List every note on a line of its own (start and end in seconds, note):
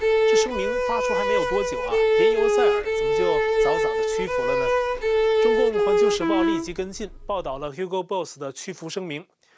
0.00 0.48 A4
0.50 1.90 B4
1.90 2.36 A4
2.36 2.84 G#4
2.84 4.26 A4
4.26 4.97 B4
5.01 5.73 A4
5.73 6.20 G#4
6.20 6.68 E4